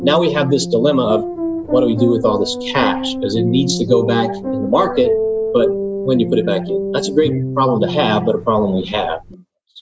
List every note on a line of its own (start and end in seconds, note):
0.00 1.08 F3
1.08 1.35 F4
1.35 1.63 E4
1.68 1.95 D4
1.97 2.22 C4
2.22 2.78 B3
2.79 3.33 C4
3.33 3.86 F3
3.86 4.42 G3
4.43 4.71 C4
4.73 5.01 B3
5.02 5.57 A3
5.58 6.13 G3
6.13 6.66 F3
6.66 7.22 G3
7.23 7.78 C3
7.78 8.33 F3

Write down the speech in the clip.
Now we have this dilemma of what do we do with all this cash? Because it needs to go back in the market, but when you put it back in, that's a great problem to have, but a problem we have.